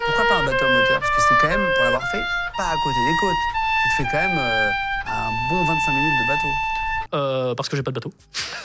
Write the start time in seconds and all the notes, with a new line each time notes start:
0.00 A#4
0.50 C5
1.00 D5
1.49 C5
1.99 F5
2.53 A#5
3.53 A5
4.03 G5
5.05 A5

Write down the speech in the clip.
Pourquoi pas un bateau à moteur? Parce que c'est quand même, pour l'avoir fait, pas à côté des côtes. Tu te fais quand même un bon 25 minutes de bateau. Parce que j'ai pas de bateau,